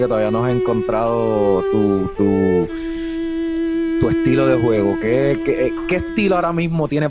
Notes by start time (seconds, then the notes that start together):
0.00 F#4
1.06 G4
2.15 A4
2.68 E4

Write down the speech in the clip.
que todavía no has encontrado tu, tu tu estilo de juego. ¿Qué, qué, qué estilo ahora mismo tiene